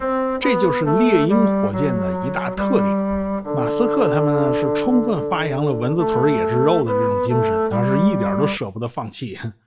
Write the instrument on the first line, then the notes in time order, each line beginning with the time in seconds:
bassoon
0.00 C4
0.41 B3
0.84 A3
1.28 G3
1.71 F#3
2.56 G3
3.43 D3
5.97 A3
6.85 B3
7.28 A3
7.69 G3